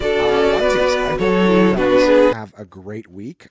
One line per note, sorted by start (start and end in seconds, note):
0.00 0.28 D4
0.00 1.44 F#4
0.00 0.59 A4
0.00 1.17 D5
0.28 0.58 C#4
0.59 1.18 B3
0.59 1.18 B4
1.18 1.77 F#3
1.18 1.76 A4
1.18 1.77 C#5
1.46 1.75 E4
1.76 2.33 B3
1.76 2.33 D4
1.76 2.06 F#4
1.76 2.33 B4
2.06 2.33 G#4